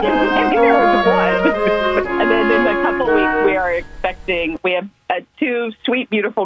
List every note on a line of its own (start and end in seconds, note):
0.00 0.51 G#3
0.00 0.53 D#4
0.00 0.54 C5
0.00 0.25 G#5
0.29 0.53 F#5
0.53 0.78 A#3
0.53 0.78 C#4
0.53 1.28 C#5
0.53 1.02 F5
0.78 1.03 G#3
0.78 1.02 F4
1.02 1.50 F#3
1.02 1.52 A#4
1.02 2.03 D#5
1.28 1.40 C5
1.40 1.53 A#4
1.50 2.01 G#3
1.50 1.80 G#4
1.50 2.03 C5
1.80 2.05 F#4
2.03 3.03 C#3
2.03 3.06 F4
2.03 3.05 G#4
2.03 3.03 C#5
3.03 3.53 D#3
3.03 3.57 D#4
3.03 3.56 F#4
3.03 3.53 A#4